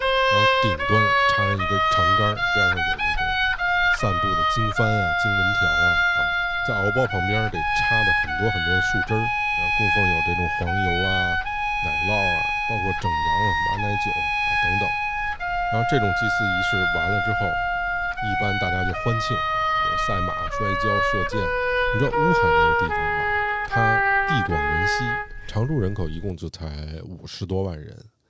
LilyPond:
\new Staff \with { instrumentName = "oboe" } { \time 4/4 \tempo 4 = 76 c''4 cis''4 dis''4 f''8 fis''16 gis''16 | fis''8 f''8 dis''4 f''2~ | f''4 fis''8 gis''4 fis''4 gis''8~ | gis''4. fis''4 gis''4.~ |
gis''8 ais''4 gis''2 f''8~ | f''2. fis''4 | dis''2 cis''4 b'4 | ais'4 gis'4 g'4 gis'4 | }